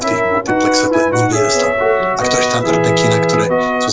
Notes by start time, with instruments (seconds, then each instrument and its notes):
0.00 tuba C#4, trombone E4, horn A#4, trumpet E5
0.43 tuba D#4, trombone F#4, horn B4, trumpet F#5
0.90 tuba E4, trombone E4, trumpet G#5
1.11 tuba D#4, trombone F#4, trumpet F#5
1.31 tuba C#4, trombone G#4, horn C#5, trumpet E5
1.54 tuba B3
1.78 tuba A3, trombone F#4
1.98 tuba F#3
2.17 tuba B3, horn B4, trumpet D#5
2.61 tuba E3, trombone G#4, trumpet E5
3.49 tuba B3, trombone F#4, trumpet D#5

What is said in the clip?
v tých multiplexoch nikdy nedostali. A ktoré štandardné kina, ktoré sú